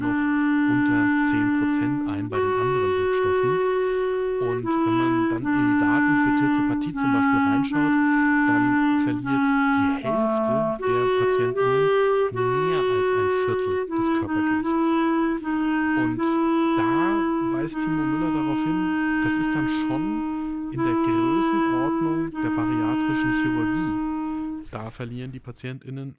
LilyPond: \new Staff \with { instrumentName = "clarinet" } { \time 4/4 \tempo 4 = 78 d'2. fis'4~ | fis'2 e'4 d'4~ | d'4 cis'4 d'2 | cis'4 a4 fis'4 g'4 |
fis'2 e'8 dis'8 e'4 | dis'4 e'2 dis'4~ | dis'2. e'4~ | e'4 dis'2. | }